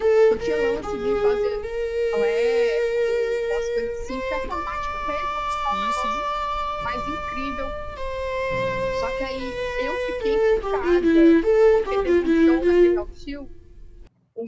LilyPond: \new Staff \with { instrumentName = "viola" } { \time 4/4 \tempo 4 = 147 a'4 ais'4 gis'2 | ais'1~ | ais'2 c''4 d''4~ | d''1~ |
d''2.~ d''8 c''8~ | c''2. b'4~ | b'4 a'4 g'8 f'8 e'4 | a'4 g'8 f'8 e'4 f'4 | }